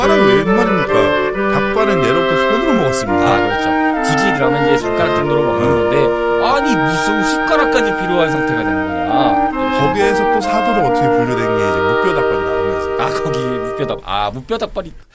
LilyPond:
<<
  \new Staff \with { instrumentName = "flute" } { \time 4/4 \tempo 4 = 137 d''1 | e''2. f''4 | g''4 f''2 dis''4 | d''2. g''4~ |
g''1~ | g''16 f''8 g''4 gis''4 g''4 f''16~ | f''4.~ f''16 dis''2~ dis''16~ | dis''1 | }
  \new Staff \with { instrumentName = "oboe" } { \time 4/4 b'4 a'8 b'8 c''4 b'4 | c''2. ais'4~ | ais'4 a'4 ais'4 c''4 | ais'1~ |
ais'1~ | ais'4.~ ais'16 c''4 g'4 c''16~ | c''8. ais'2.~ ais'16~ | ais'1 | }
  \new Staff \with { instrumentName = "clarinet" } { \time 4/4 g'4 a'4 g'8 fis'8 g'4~ | g'2. f'4 | dis'4 c'4 d'4 f'4~ | f'2. dis'4~ |
dis'1~ | dis'1~ | dis'8. d'4 g'2~ g'16~ | g'1 | }
  \new Staff \with { instrumentName = "bassoon" } { \time 4/4 g4 fis4 d4 g4 | c'2. d'4 | dis'2 ais4 a4 | ais2. dis'4~ |
dis'4 dis2~ dis8. dis'16~ | dis'8. d'4 c'4 ais4 gis16~ | gis8. ais4 dis2~ dis16~ | dis1 | }
>>